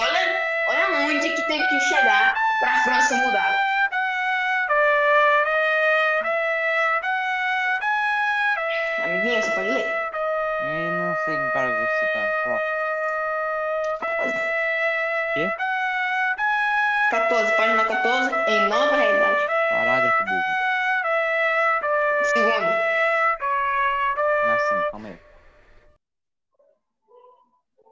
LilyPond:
\new Staff \with { instrumentName = "trumpet" } { \time 4/4 \tempo 4 = 77 e''2 fis''8 g''8 a''4 | g''4 fis''4 d''4 dis''4 | e''4 fis''4 gis''4 e''4~ | e''4 dis''2.~ |
dis''2 e''2 | fis''4 gis''4 e''4 fis''8 e''8 | d''4 e''4 fis''4 e''4 | d''4 e''4 cis''4 d''4 | }